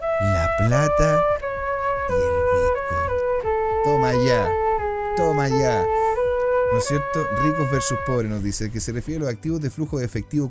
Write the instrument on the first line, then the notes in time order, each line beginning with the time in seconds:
flute
0.00 E5
0.70 D5
1.41 C#5
2.09 B4
2.74 C#5
3.07 B4
3.43 A4
4.11 B4
4.44 A4
4.78 G#4
5.49 A4
6.15 B4
6.84 C#5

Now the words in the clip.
la plata y el Bitcoin. Toma ya, toma ya. ¿No es cierto? Ricos versus pobres nos dice, que se refiere a los activos de flujo de efectivo